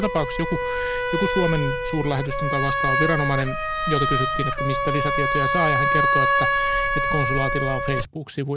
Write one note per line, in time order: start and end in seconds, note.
0.00 2.28 B4
2.28 3.44 C#5
3.45 4.56 D#5
4.56 8.02 C#5